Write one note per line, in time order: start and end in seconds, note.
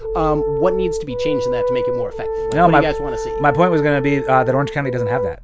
0.00 1.07 A4
1.07 2.11 B4
2.11 4.78 A4
4.81 5.35 B4